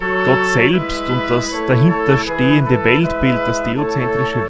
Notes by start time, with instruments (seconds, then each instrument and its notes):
0.00 bassoon F#3, clarinet F#4, oboe A4, flute C#5
0.71 bassoon G#3, clarinet E4, oboe B4, flute E5
1.50 bassoon A3, flute C#5
1.87 oboe A4
2.25 bassoon E3, oboe G#4, flute B4
2.65 oboe A4
3.01 bassoon G#3, oboe B4, flute E5
3.74 bassoon A3, oboe A4, flute C#5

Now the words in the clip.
Gott selbst und das dahinterstehende Weltbild, das theozentrische